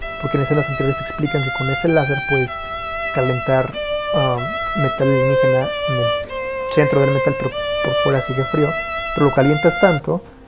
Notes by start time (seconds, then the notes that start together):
0.01 E5
1.24 F5
1.87 G5
2.47 E5
3.73 D5
4.37 E5
4.99 C5
5.61 D5
6.28 C5
7.51 D5
8.14 E5
9.40 F5